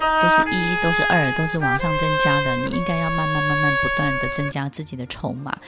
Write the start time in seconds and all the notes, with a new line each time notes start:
0.00 D#4
0.45 G#4
1.61 G4
1.79 C5
2.71 C#5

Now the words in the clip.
都是一，都是二，都是往上增加的。你应该要慢慢、慢慢、不断的增加自己的筹码。